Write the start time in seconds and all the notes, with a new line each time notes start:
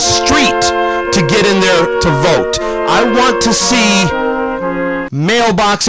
0.00 A3 F4 C5 F5
1.03 A#3 C#5
1.51 F#4 A#4
2.06 D#5
2.54 A3 F4 C5
3.04 A#3 C#5
3.59 F#3 A#3 A#4
4.08 D#3 C4 C5
4.58 F3 C#4 G#4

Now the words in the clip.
street to get in there to vote. I want to see mailbox